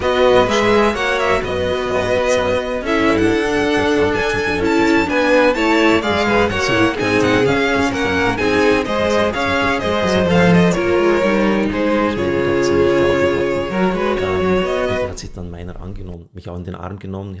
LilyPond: <<
  \new Staff \with { instrumentName = "violin" } { \time 4/4 \tempo 4 = 127 dis''4 e''4 fis''8 e''8 dis''4~ | dis''2 e''8. fis''4~ fis''16~ | fis''8. gis''4 a''4 gis''4 a''16~ | a''8. f''4 fis''4 gis''8 fis''8 f''16~ |
f''8. fis''4 gis''4 dis''4 f''16~ | f''8. dis''4 f''8 dis''8 cis''4~ cis''16~ | cis''8. c''4 cis''2~ cis''16~ | cis''2. dis''4 | }
  \new Staff \with { instrumentName = "violin" } { \time 4/4 b'2 cis''4 b'4~ | b'2 a'2~ | a'2~ a'8. b'4 cis''16~ | cis''8. d''8 b'8 cis''4 gis'4~ gis'16~ |
gis'8. ais'4 gis'4 c''4 cis''16~ | cis''8. c''2 ais'4~ ais'16~ | ais'8. gis'2.~ gis'16~ | gis'4 ais'8 b'8 cis''4. b'8 | }
  \new Staff \with { instrumentName = "viola" } { \time 4/4 fis'4 gis'4 fis'2~ | fis'2 e'4~ e'16 d'8.~ | d'4.~ d'16 e'4 d'4 e'16~ | e'8. gis'4 fis'8 e'8 dis'4 cis'16~ |
cis'4.~ cis'16 dis'4 gis'4~ gis'16~ | gis'4.~ gis'16 a'4 f'4 dis'16~ | dis'4.~ dis'16 f'2~ f'16~ | f'4 fis'2. | }
  \new Staff \with { instrumentName = "cello" } { \time 4/4 b4 gis4 ais4 b4~ | b2 cis'8. d'4~ d'16~ | d'4.~ d'16 cis'4 b4 a16~ | a8. gis4 ais4 c'4 cis'16~ |
cis'8. ais4 c'4 gis4 cis'16~ | cis'8. gis8 fis8 f4 ais8 gis8 g16~ | g8. gis4 cis2~ cis16~ | cis4 fis8 gis8 ais8 fis8 b4 | }
>>